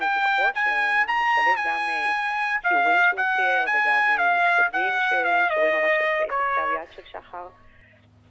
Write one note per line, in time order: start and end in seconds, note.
0.00 0.52 G5
0.54 1.06 G#5
1.07 1.56 A#5
1.56 2.60 G#5
2.63 3.15 F5
3.16 3.66 F#5
3.66 4.17 G#5
4.17 4.70 F5
4.72 5.24 F#5
5.24 5.49 F5
5.49 6.28 D#5
6.29 6.81 C#5